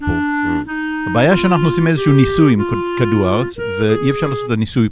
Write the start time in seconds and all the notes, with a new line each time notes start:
0.00 D4
0.65 D#4
1.27 F4
1.94 G4
2.55 F4
3.55 A#4
3.86 G#4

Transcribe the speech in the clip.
פה. Mm. הבעיה שאנחנו עושים איזשהו ניסוי עם כד- כדור הארץ, ואי אפשר לעשות את הניסוי